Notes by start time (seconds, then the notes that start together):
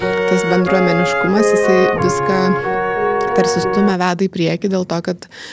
0.00 F#3 A#4 C#5 F#5
0.65 C#4 G#4 F5
1.28 G#3 C5 D#5
1.63 F#4
1.97 C#3 F4 G#4 C#5
2.62 F#3 F#4 A#4
2.95 G#3
3.26 A#3
3.62 F#3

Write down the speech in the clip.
tas bendruomeniškumas, jisai viską tarsi stumia veda į priekį dėl to, kad